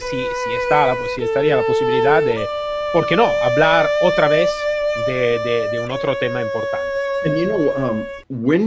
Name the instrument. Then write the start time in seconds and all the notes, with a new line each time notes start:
violin
0.01 B4
1.19 A4
2.36 D5
5.90 C#5